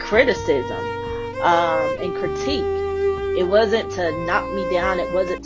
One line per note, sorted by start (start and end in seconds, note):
0.00 1.33 A#4
1.33 1.97 C5
1.97 4.00 G4
4.05 5.38 C5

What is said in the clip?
criticism um, and critique. It wasn't to knock me down, it wasn't